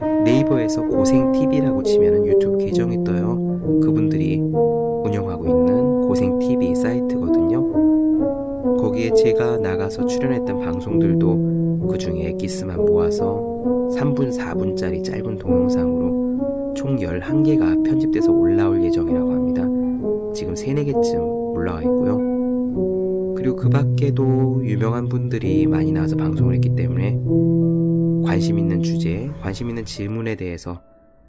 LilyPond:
\new Staff \with { instrumentName = "tuba" } { \time 4/4 \tempo 4 = 66 dis'4 c'4 gis8 g8 f4 | dis4 ais4 b2 | e'8 dis'8 cis'8 b8 a4 b4 | e4 fis4 gis8 ais8 b4 |
fis4 b4 cis'4 dis'4 | e'4 b4 gis4 ais4 | b4 fis4 b,2 | dis4 b,4 e2 | }